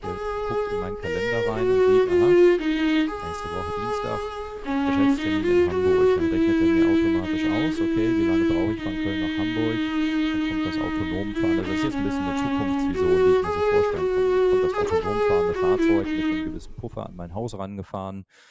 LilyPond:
\new Staff \with { instrumentName = "viola" } { \time 4/4 \tempo 4 = 116 gis'2 ais'4 fis'4 | f'4 dis'4 gis'2~ | gis'4 cis'4 dis'8 f'8 fis'4 | e'2 dis'4 e'4~ |
e'4 dis'2.~ | dis'2 e'8 dis'8 cis'4~ | cis'4 fis'4 gis'4 fis'4~ | fis'8 gis'16 a'16 gis'4 fis'8 e'8 dis'4 | }